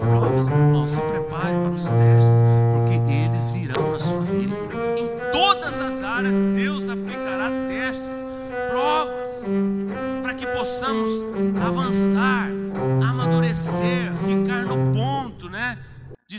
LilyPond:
\new Staff \with { instrumentName = "double bass" } { \time 4/4 \tempo 4 = 127 ais,8 c8 d4 dis4 f4 | ais,1 | dis8 f8 g8 gis8 ais4 b4 | c'4 g2 c'4~ |
c'2 b2 | g4 c'4 b4 a4 | g8 f8 g2 c4 | e4 f4 g4 c4 | }